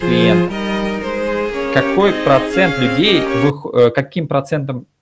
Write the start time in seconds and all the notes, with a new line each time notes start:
0.00 F3 F4 G#4 C5
0.48 G3 D#4 A#4 D#5
1.01 G#3 C5
1.25 G#4
1.49 A#3 C#4 C#5
1.75 G4
1.99 C4 D#4 G#4 D#5
2.50 C#4 F5
2.76 C4
3.01 A#3 C#4 G4 D#5
3.28 C#5